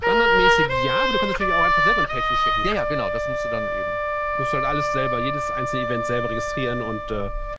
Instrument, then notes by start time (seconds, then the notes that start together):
oboe
0.02 A#4
0.69 C5
1.39 D5
2.08 D#5
2.75 D5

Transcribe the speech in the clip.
Standardmäßig ja, aber du kannst natürlich auch einfach selber ein Pageview schicken. Ja, ja, genau, das musst du dann eben Musst halt alles selber, jedes einzelne Event selber registrieren und äh,